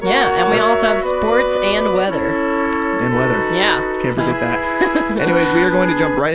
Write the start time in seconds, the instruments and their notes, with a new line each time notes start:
0.00 bassoon A#3, clarinet F#4, oboe C#5, flute F#5
0.53 flute E5
1.01 bassoon B3, oboe B4, flute D5
2.06 bassoon C#4, clarinet E4, oboe A4, flute C#5
3.10 bassoon D#4, clarinet F#4, flute B4
4.16 clarinet E4, bassoon E4, oboe G#4
5.17 bassoon B3, clarinet D4, oboe F#4
5.70 oboe G#4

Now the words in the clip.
Yeah, and we Yep. also have sports and weather. and weather. Yeah. Can't so forget that. Anyways, we are going to jump right